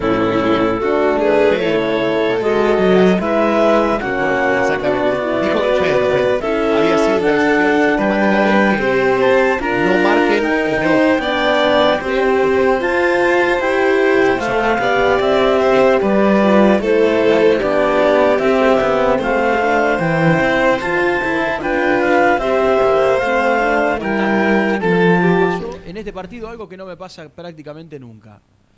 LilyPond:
<<
  \new Staff \with { instrumentName = "clarinet" } { \time 4/4 \tempo 4 = 75 a'4. b'8 cis''4 dis''4 | e''4 fis''4 d''2 | e''4 fis''4 g''4. a''8 | ais''4 g''2. |
a''4 g''4 f''4 e''4 | d''4 c''4 d''4 e''4 | f''4 g''4 a''4 g''8 f''8 | e''4 f''4 g''4 a''4 | }
  \new Staff \with { instrumentName = "violin" } { \time 4/4 e'4 fis'8 gis'8 a'2 | b'4 fis'2 b'4 | a'2 b'4 c''4 | ais'4. c''8 d''4 c''4~ |
c''2~ c''8 d''4 c''8 | b'4 a'4 g'2 | c''2. b'4 | c''2 ais'4 a'8 g'8 | }
  \new Staff \with { instrumentName = "horn" } { \time 4/4 cis'4 d'4 e'4 fis'4 | e'4 cis'4 d'8 e'8 fis'4 | e'4 d'2 g'4 | f'4 dis'4 d'4 g'4 |
f'4 g'4 a'8 g'4.~ | g'8 f'8 e'4 d'4 c'4~ | c'8 d'8 e'4 f'8 e'8 f'4 | g'4 c'8 d'8 e'4 f'4 | }
  \new Staff \with { instrumentName = "cello" } { \time 4/4 a,4 a2 gis8 fis8 | gis4 ais4 b2 | cis'4 d'4 g4 c'4 | d'4 dis'4 b4 c'4 |
f'4 e'4 a8 b8 c'4 | g4 a4 b4 c'8 b8 | a4 e8 c'8 f'8 e'8 d'4 | c'8 ais8 a4 g4 f4 | }
>>